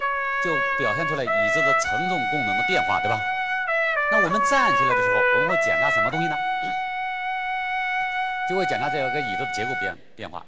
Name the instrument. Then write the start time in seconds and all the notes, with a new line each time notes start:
trumpet
0.00 C#5
1.26 E5
1.83 F#5
3.67 E5
3.95 D5
4.29 C#5
4.90 B4
5.49 E5
6.12 F#5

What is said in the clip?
就表现出来椅子的承重功能的变化，对吧？那我们站起来的时候，我们会检查什么东西呢？就会检查这个椅子的结构变变化。